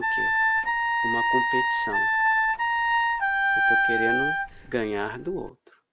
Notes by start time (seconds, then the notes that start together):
0.00 A5
0.64 A#5
1.91 A5
2.58 A#5
3.19 G5